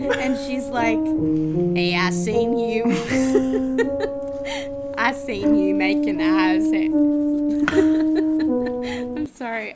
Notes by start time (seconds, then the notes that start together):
0.00 C#4
0.77 D#4
1.17 D#3
1.53 F3
2.32 A#3
3.09 C4
3.82 C#4
5.42 D4
6.14 D#4
6.91 D4
7.71 D#4
8.47 B3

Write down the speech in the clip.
and she's like, Hey, I seen you. I seen you making eyes at I'm sorry.